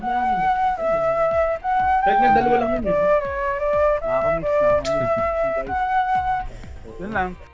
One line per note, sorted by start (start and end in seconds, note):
0.00 0.77 F#5
0.77 1.58 E5
1.61 2.01 F#5
2.01 2.40 G5
2.40 2.60 F#5
2.60 2.80 E5
2.84 3.20 D5
3.20 3.59 C#5
3.59 3.99 D5
4.00 4.41 E5
4.41 4.82 D5
4.83 5.64 E5
5.66 6.47 F#5